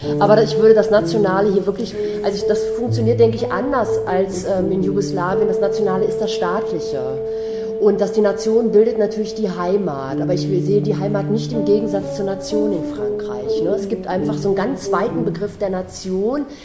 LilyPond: \new Staff \with { instrumentName = "tuba" } { \time 4/4 \tempo 4 = 125 d4 a4 e4 fis4 | gis4 a4 a,4 b4 | a8 g8 fis8 e8 d4 a4~ | a1~ |
a1~ | a4 d2. | d'4 cis'4 d'4 gis4 | a8 g8 fis8 d8 g8 fis8 g8 e8 | }